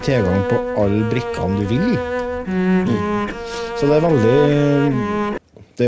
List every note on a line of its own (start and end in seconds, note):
0.00 0.82 B3
0.82 1.63 A#3
1.63 2.45 B3
2.46 2.87 F#3
2.87 3.28 G#3
3.31 4.10 A#3
4.10 4.51 B3
4.52 4.91 A#3
4.91 5.32 G#3